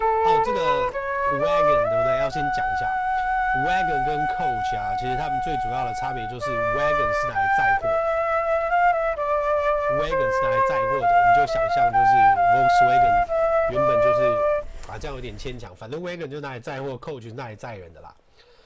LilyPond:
\new Staff \with { instrumentName = "flute" } { \time 4/4 \tempo 4 = 131 a'4 b'4 cis''4 d''4 | e''4 fis''2.~ | fis''1~ | fis''2 d''2 |
g''4 e''2 f''8 e''8 | d''2 c''2 | f''4 e''8 f''8 g''4 f''4~ | f''4 e''4 d''2 | }